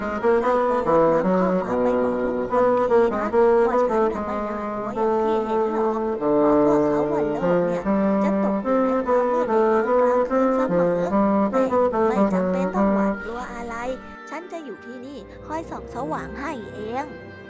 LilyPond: \new Staff \with { instrumentName = "bassoon" } { \time 4/4 \tempo 4 = 146 gis8 ais8 b4 e4 fis4 | b,2 b4 ais8 gis8 | ais4 b8 a8 gis2 | a2. d4~ |
d2 f4 g4~ | g4 c'4 b4 a4 | b4 c'4 f4 g4 | c'8 b8 a8 g8 fis4 g4 | }